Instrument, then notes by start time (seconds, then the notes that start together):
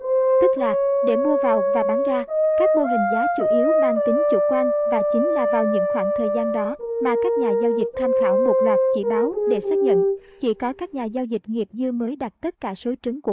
horn
0.00 C5
0.56 C#5
2.27 D#5
2.83 F5
3.40 D#5
3.96 D5
6.79 A#4
7.94 C5
9.02 A#4
9.32 G#4
9.63 G4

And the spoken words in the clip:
Tức là, để mua vào và bán ra, các mô hình giá chủ yếu mang tính chủ quan và chính là vào những khoảng thời gian đó mà các nhà giao dịch tham khảo một loạt chỉ báo để xác nhận. Chỉ có các nhà giao dịch nghiệp dư mới đặt tất cả số trứng của